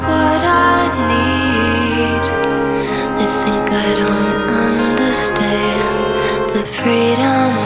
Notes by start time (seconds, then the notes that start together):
0.00 G#2 C4 D#4 C5
0.47 A#2 C#4
0.94 C3 D#4 G#4
1.42 C#3
1.88 D#3 G4 A#4
2.37 C#4
2.84 G#2 C4 D#4 G#4
3.80 G3 D#4 A#4 D#5
4.75 G#3 G#4 C5
5.26 F4
5.68 A3 F#4 C5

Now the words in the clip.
what I need. They think I don't understand the freedom